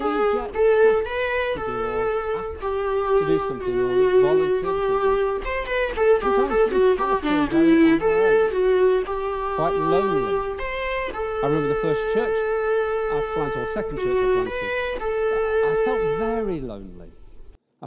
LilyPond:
\new Staff \with { instrumentName = "viola" } { \time 4/4 \tempo 4 = 116 gis'4 a'4 b'4 a'4~ | a'4 g'2 fis'4~ | fis'4 g'4. c''8 b'8 a'8 | g'8 a'8 fis'8 g'8 d'8 e'4 a'8~ |
a'8 fis'4 g'2~ g'8~ | g'8 c''4 a'2~ a'8~ | a'2. fis'4 | b'4 a'2. | }